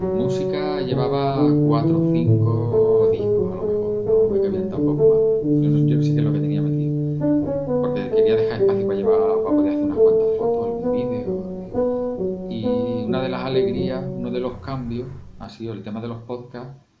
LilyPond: \new Staff \with { instrumentName = "tuba" } { \time 4/4 \tempo 4 = 133 fis2 cis4 d4 | e4 a,4 a4 gis8 fis8 | gis4 a8 g8 fis8 d8 a4 | d1 |
d'8 cis'8 b4 a4 g4 | a4 d'4 a4 ais4 | b4 fis4 b4 fis4 | b4 fis4 g8 fis4. | }